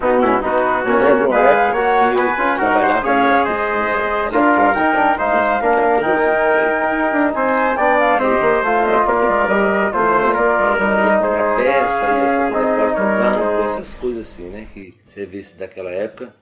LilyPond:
<<
  \new Staff \with { instrumentName = "flute" } { \time 4/4 \tempo 4 = 139 fis'4 b'4 cis''4 f''4 | fis''4 gis''4 fis''4 f''4 | dis''2 f''4 g''4 | f''2 g''2~ |
g''4 gis''4 g''8 f''8 dis''4 | f''8 dis''8 d''4 dis''4 c''4 | d''4 dis''4 c''4 f''4~ | f''4 dis''4 cis''4 c''4 | }
  \new Staff \with { instrumentName = "trumpet" } { \time 4/4 dis'8 e'8 fis'2 b'4 | cis''4 b'4 ais'8 c''8 cis''4 | c''2 ais'2 | c''4 ais'2.~ |
ais'4 c''4 d''4 c''4~ | c''4 ais'2 c''4 | ais'2 gis'2~ | gis'2 ais'4 gis'4 | }
  \new Staff \with { instrumentName = "trombone" } { \time 4/4 b8 cis'8 dis'4 cis'4 gis'4 | fis'4. f'8 fis'4 gis'4~ | gis'2 f'4 dis'8 d'8 | dis'4 d'4 dis'2~ |
dis'2 d'4 g'4 | f'2 g'4 f'4~ | f'4 dis'2 cis'4~ | cis'4 dis'2. | }
  \new Staff \with { instrumentName = "bassoon" } { \time 4/4 b,4 b4 ais4 gis4 | ais4 b8 cis'8 dis'4 cis'4 | gis2 d'4 dis'4 | gis4 ais4 dis2 |
dis'8 d'8 c'4 b4 c'8 ais8 | a4 ais8 gis8 g4 a4 | ais8 gis8 g4 gis4 cis4 | cis'4 c'4 g4 gis4 | }
>>